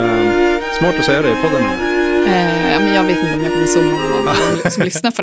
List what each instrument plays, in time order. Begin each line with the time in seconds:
0.00 cello D4, viola F4, violin A#4 F5
0.58 viola D#4, cello D#4, violin G5
1.06 cello D4
1.21 cello C4, violin C5 G#5
1.76 cello D4, viola F4, violin A#4
2.21 violin G5
2.35 viola D#4, cello D#4
3.10 violin G#5
3.38 cello D4, viola F4, violin A#5
3.95 cello C4, viola G4, violin G#4
4.27 cello D#4, violin D5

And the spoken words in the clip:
eh, smart att säga det i podden nu? Här? Eh, men jag vet inte om jag kommer zooma med någon som, som lyssnar på